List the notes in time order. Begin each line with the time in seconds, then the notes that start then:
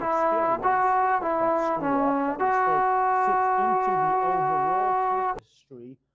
0.00 E4
0.63 F#4
1.22 E4
1.79 C#4
2.39 F#4